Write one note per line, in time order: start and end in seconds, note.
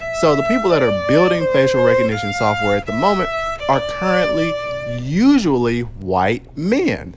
0.00 0.70 E5
0.70 1.39 D5
1.39 2.11 C5
2.11 2.82 F5
2.86 3.57 E5
3.59 5.02 D5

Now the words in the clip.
So the people that are building facial recognition software at the moment are currently usually white men.